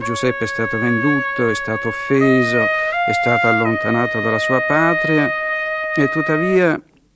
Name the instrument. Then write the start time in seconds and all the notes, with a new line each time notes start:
trumpet
0.00 C#5
2.20 D#5
2.92 F5
3.65 D#5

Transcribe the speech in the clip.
Giuseppe è stato venduto, è stato offeso, è stato allontanato dalla sua patria e tuttavia